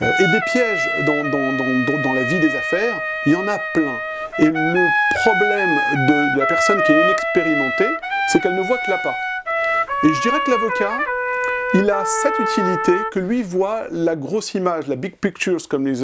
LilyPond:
\new Staff \with { instrumentName = "trumpet" } { \time 4/4 \tempo 4 = 146 fis''4 e''2 dis''4~ | dis''1~ | dis''2~ dis''8 e''8 fis''8 gis''8~ | gis''8 fis''4 gis''4 fis''4 e''8~ |
e''8 dis''4 e''2 fis''16 g''16~ | g''8 fis''2~ fis''8 e''4 | cis''2 b'8 cis''16 d''16 b'4~ | b'4 a'2. | }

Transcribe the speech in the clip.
Et des pièges dans- dans- dans- dans la vie des affaires, il y en a plein. Et le problème de la personne qui est inexpérimentée, c'est qu'elle ne voit que l'appât. Et je dirais que l'avocat, il a cette utilité que lui voit la grosse image, la big pictures, comme disent